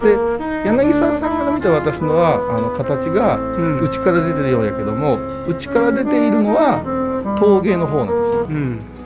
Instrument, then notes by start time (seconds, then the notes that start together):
bassoon
0.00 A#3
0.38 D#4
0.81 D4
1.22 E4
1.59 F4
1.99 B3
2.81 C4
5.64 C#4
6.03 D4
6.46 D#4
6.84 C4
7.23 G3
7.66 G#3
8.06 A#3